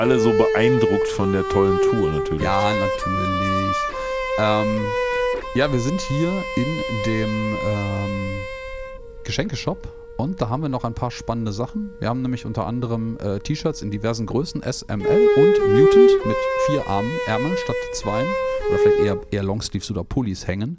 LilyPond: \new Staff \with { instrumentName = "viola" } { \time 4/4 \tempo 4 = 100 a'2 g'2 | c''4 d''4. c''4. | b'4 c''2.~ | c''2. ais'4~ |
ais'1~ | ais'1~ | ais'4 gis'4 g'4 c''4 | b'2 c''4 gis'4 | }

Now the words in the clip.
alle so beeindruckt von der tollen Tour natürlich. Ja, natürlich. Ähm, ja, wir sind hier in dem ähm, Geschenkeshop und da haben wir noch ein paar spannende Sachen. Wir haben nämlich unter anderem äh, T-Shirts in diversen Größen, SML und Mutant mit vier Armen, Ärmeln statt zweien oder vielleicht eher, eher Longsleeves oder Pullis hängen.